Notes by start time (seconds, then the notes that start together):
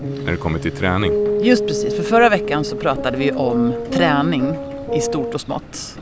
0.00 C#3
0.99 G#3
2.94 C#4
3.17 C4
3.41 A#3
3.89 C4
4.38 C#4
4.87 A#3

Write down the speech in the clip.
när det kommer till träning. Just precis, för förra veckan så pratade vi om träning i stort och smått.